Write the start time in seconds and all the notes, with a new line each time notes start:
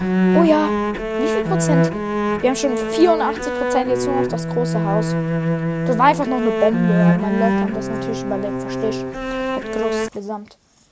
0.00 F#3
0.46 G#3
0.97 A3
1.45 E3
1.92 G#3
2.40 A3
3.38 B3
3.86 B2
4.28 E3
6.24 A3
6.72 F3
7.19 G3
7.70 C3
9.13 C4
9.62 A3